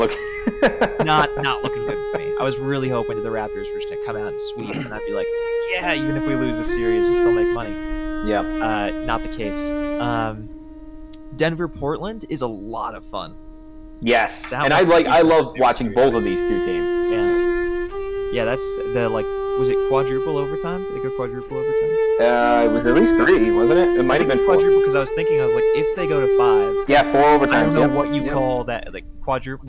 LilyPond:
\new Staff \with { instrumentName = "viola" } { \time 4/4 \tempo 4 = 67 gis'1~ | gis'4. ais'4 dis'4 f'8~ | f'8 dis'2 d'4 dis'8~ | dis'1~ |
dis'2 f'2 | g'1 | a'4 d'8 e'8 f'4 g'4 | a'4 g'4 d'2 | }